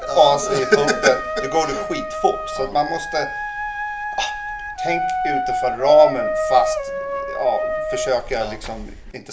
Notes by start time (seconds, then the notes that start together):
0.00 D#5
2.74 G#5
4.75 F#5
5.78 E5
6.10 D#5
6.77 C#5
7.44 D#5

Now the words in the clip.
AC-pumpen, då går det skitfort. Så att man måste ah, tänk utanför ramen fast ja, försöka liksom inte